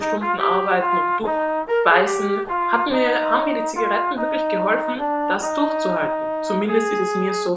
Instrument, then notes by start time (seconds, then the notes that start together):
trombone
0.00 D#4
0.21 F4
0.38 G4
0.80 F4
1.26 D#4
1.67 A#4
1.89 G#4
2.06 G4
2.48 F4
2.92 D#4
3.75 F4
4.16 D#4
4.98 D4
5.42 D#4
6.67 G#4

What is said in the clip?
Stunden arbeiten und durchbeißen, hat mir, haben mir die Zigaretten wirklich geholfen, das durchzuhalten. Zumindest ist es mir so